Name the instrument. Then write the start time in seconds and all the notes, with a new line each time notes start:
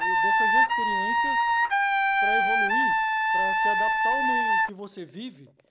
trumpet
0.00 A5
0.69 A#5
1.70 G5
2.69 A5